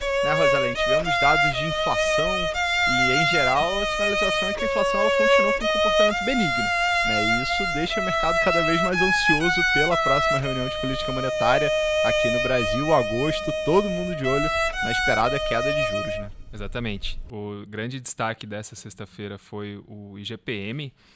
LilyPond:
\new Staff \with { instrumentName = "violin" } { \time 4/4 \tempo 4 = 118 cis''4. dis''8 f''4 dis''4~ | dis''4 f''2 dis''4~ | dis''4 cis''2 dis''4 | f''2.~ f''8 e''8~ |
e''4. gis''4 fis''4 e''8~ | e''8 dis''2.~ dis''8~ | dis''1 | e''4 fis''4 dis''2 | }